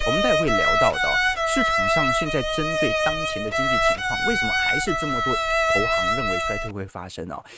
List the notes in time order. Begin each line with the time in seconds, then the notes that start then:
0.00 D#5
0.47 E5
0.93 F#5
1.35 E5
2.25 D#5
3.51 E5
3.97 F#5
4.86 E5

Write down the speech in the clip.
我们待会聊到的，市场上现在针对当前的经济情况，为什么还是这么多投行认为衰退会发生呢？